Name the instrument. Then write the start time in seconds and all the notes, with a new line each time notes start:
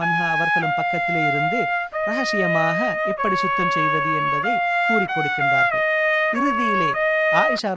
trumpet
0.00 G#5
0.62 F5
1.92 D#5
3.17 C#5
4.43 F5
5.08 F#5
5.39 F5
5.71 D#5
6.34 C#5
6.93 D#5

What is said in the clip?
அன்ஹா அவர்களும் பக்கத்திலே இருந்து ரகசியமாக எப்படி சுத்தம் செய்வது என்பதை கூறிக் கொடுக்கின்றார்கள். இறுதியிலே ஆயிஷா